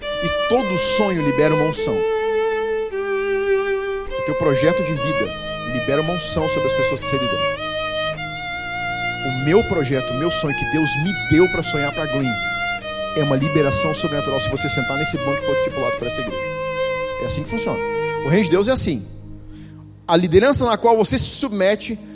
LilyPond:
\new Staff \with { instrumentName = "violin" } { \time 4/4 \tempo 4 = 103 d''4 c''4 b'4 a'4~ | a'4 g'2 c''4~ | c''8 cis''8 dis''2 c''4 | cis''4 dis''4 f''2~ |
f''4 dis''4 gis''4 fis''4 | f''8 dis''8 f''4 dis''4 cis''4 | dis''4 f''4 cis''8 c''8 cis''8 dis''8 | c''2 ais'2 | }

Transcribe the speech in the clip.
E todo sonho libera uma unção. O teu projeto de vida libera uma unção sobre as pessoas que você lidera. O meu projeto, o meu sonho que Deus me deu para sonhar para Green é uma liberação sobrenatural se você sentar nesse banco e for discipulado para essa igreja. É assim que funciona. O reino de Deus é assim. A liderança na qual você se submete,